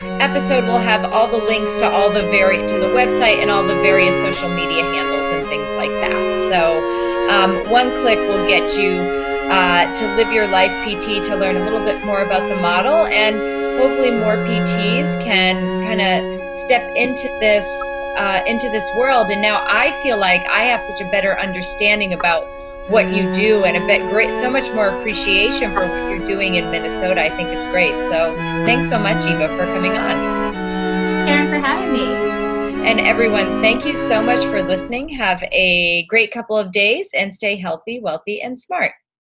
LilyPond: <<
  \new Staff \with { instrumentName = "violin" } { \time 4/4 \tempo 4 = 55 fis''4 dis''2 cis''4 | f''4 dis''4 cis''4 dis''4 | f''4 fis''4 gis''2 | f''2 ais''4 gis''4~ |
gis''1~ | gis''4 a''2 gis''4 | fis''2 gis''8 fis''8 e''4 | fis''4 e''4 dis''4 cis''4 | }
  \new Staff \with { instrumentName = "violin" } { \time 4/4 cis''2 c''4 gis'4 | cis''4 c''4 ais'4 gis'4~ | gis'4 ais'4 gis'4 c''4 | cis''1~ |
cis''1~ | cis''1~ | cis''4 b'2 cis''8 b'8 | a'4 gis'4 fis'4 e'4 | }
  \new Staff \with { instrumentName = "viola" } { \time 4/4 ais'4 gis'4. fis'8 f'4 | gis'4. fis'8 f'4 dis'4 | cis'2 dis'4 gis'4~ | gis'2 fis'4 f'4~ |
f'1~ | f'4 fis'2 e'4~ | e'4 dis'4 e'8 dis'8 cis'4 | dis'4 c'8 cis'4 c'8 cis'4 | }
  \new Staff \with { instrumentName = "cello" } { \time 4/4 fis4 gis4 gis,4 cis4 | cis'4 gis4 ais4 c'4 | cis'4 ais4 c'4 gis4 | cis'4 f4 fis4 cis'4~ |
cis'1~ | cis'4 fis8 gis8 a8 b8 cis'8 b8 | a4 b4 e4 a8 gis8 | fis4 gis4 gis,4 cis4 | }
>>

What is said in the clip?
episode, we'll have all the links to all the very to the website and all the various social media handles and things like that. So um, one click will get you uh, to live your life PT to learn a little bit more about the model and hopefully more PTs can kind of step into this uh, into this world. And now I feel like I have such a better understanding about what you do and a bit great so much more appreciation for what you're doing in minnesota. I think it's great. So thanks so much eva for coming on. Karen for having me. And everyone thank you so much for listening. Have a great couple of days and stay healthy wealthy and smart.